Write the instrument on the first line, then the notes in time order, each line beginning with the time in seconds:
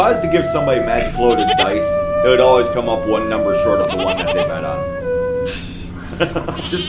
flute
0.00 E5
1.12 F#5
1.66 D5
2.81 C#5
3.34 D5
3.90 E5
4.21 D5
4.47 C#5
5.01 B4